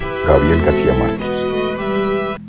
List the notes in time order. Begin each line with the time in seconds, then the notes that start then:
0.00 E4 G4 B4 E5
0.29 D4
0.57 C4 F#4 A4
0.88 E4
1.18 B3 F#4 B4 D#5
1.50 A3
1.75 G3 G4 E5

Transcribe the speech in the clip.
Gabriel García Márquez.